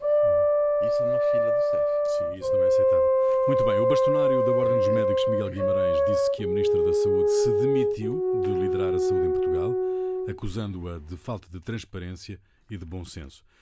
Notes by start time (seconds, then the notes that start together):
0.00 D5
2.40 C5
5.56 C#5
6.38 G#4
8.00 F#4